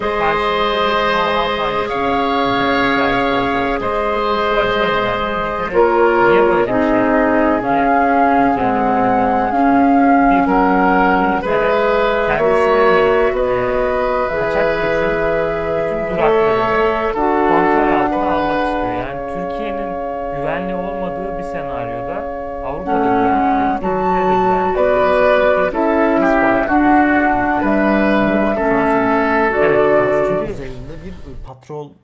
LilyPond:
<<
  \new Staff \with { instrumentName = "flute" } { \time 4/4 \tempo 4 = 63 dis''2 f''2 | dis''2 cis''4 dis''4 | f''4 fis''4 f''4 fis''4 | e''2 dis''4 e''4~ |
e''2 fis''2 | f''1 | fis''4 a''4 d''4 e''4 | fis''4 e''2 d''4 | }
  \new Staff \with { instrumentName = "oboe" } { \time 4/4 c''2 cis''2 | c''2 ais'4 gis'4~ | gis'2. ais'4 | b'4 cis''4 b'2~ |
b'4 cis''4 a'4 b'4 | cis''1~ | cis''2 b'4 a'8 g'8 | fis'4 b'4 a'2 | }
  \new Staff \with { instrumentName = "clarinet" } { \time 4/4 gis'1~ | gis'2 f'4 dis'4 | cis'4 gis4 cis'2 | gis'4 fis'2 gis'4~ |
gis'4 a'4 fis'4 gis'4~ | gis'1 | cis'4 fis'2 e'4 | d'2 cis'4 fis'4 | }
  \new Staff \with { instrumentName = "bassoon" } { \time 4/4 gis2 cis'2 | gis2 ais4 c'4 | cis'4 c'4 cis'4 fis4 | gis4 ais4 b4 e4~ |
e4 a4 d'2 | cis'1 | a8 gis8 fis4 b4 cis'4 | d'4 g4 a4 d4 | }
>>